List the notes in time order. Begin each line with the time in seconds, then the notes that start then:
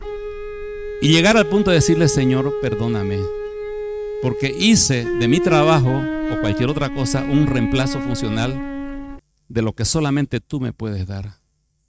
0.01 G#4
5.03 F4
5.83 D#4
6.66 C#4